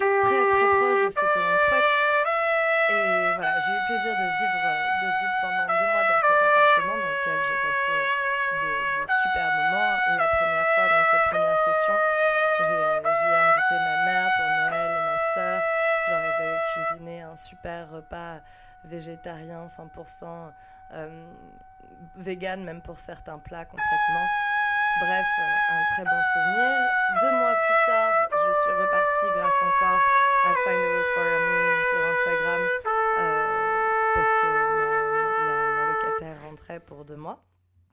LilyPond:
\new Staff \with { instrumentName = "trumpet" } { \time 4/4 \tempo 4 = 53 g'4 d''4 e''4 fis''4~ | fis''4 e''8 d''8 cis''2 | fis''4 e''4 dis''4. e''8 | fis''4 e''2 fis''4~ |
fis''1~ | fis''4 gis''2 fis''4 | e''4 d''4 cis''4 b'4~ | b'4 a'2. | }